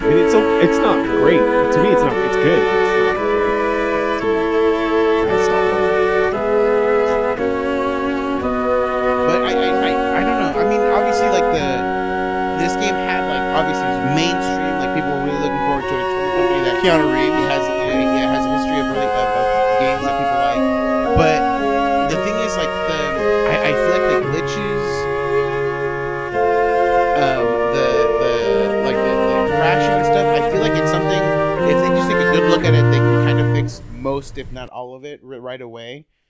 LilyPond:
<<
  \new Staff \with { instrumentName = "flute" } { \time 4/4 \tempo 4 = 57 a'4 b'4 d''2 | cis''4 d''4 e''4 cis''4 | dis''4 fis''4 f''4 fis''4~ | fis''2~ fis''8 gis''8 ais''4~ |
ais''4 gis''4 fis''4 f''8 dis''8 | fis''8 f''8 dis''2 cis''4~ | cis''4 f''4 d''4 dis''4 | f''4 dis''8 d''8 c''4 ais'4 | }
  \new Staff \with { instrumentName = "violin" } { \time 4/4 e'2 a'4 b'4 | a'2 gis'4 fis'4~ | fis'2 gis'4 ais'4~ | ais'2~ ais'8 b'8 cis''4 |
dis''2 c''4 cis''4~ | cis''2 c''4 gis'4~ | gis'4 c''4 ais'2~ | ais'2~ ais'8 a'8 f'4 | }
  \new Staff \with { instrumentName = "cello" } { \time 4/4 cis'4 b4 fis'4 e'4~ | e'4 fis'4 b4 cis'4 | b4 cis'4 b4 cis'4~ | cis'2. fis'4~ |
fis'4 gis'2. | cis'4 ais'4 gis'8 fis'8 f'4~ | f'2. ais8 c'8 | d'8 ais8 g'4 c'8 f'16 dis'16 d'4 | }
  \new Staff \with { instrumentName = "tuba" } { \time 4/4 a4 gis4 fis4 gis4 | a4 fis4 gis4 ais4 | b4 ais4 gis4 fis4~ | fis2. fis'8 f'8 |
dis'8 cis'8 c'4 gis4 cis'8 c'8 | ais8 gis8 fis4 gis4 cis4~ | cis4 a4 ais8 a8 g4 | d4 dis4 f4 ais,4 | }
>>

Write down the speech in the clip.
It's okay. It's not great to me. It's not. It's good. It's not great Okay. to me. I stopped playing it. Damn. But I I, Okay. I I don't know. I mean, obviously, like the this game had like obviously it's mainstream. Like people were really looking forward to it. It's from a company that Keanu Reeves. has you know it has a history of really of, of games that people like. But the thing is, like the I I feel like the glitches. Um, the the like the the crashing and stuff. I feel like it's something. If they just take a good look at it, they can kind of fix most, if not all of it, r- right away.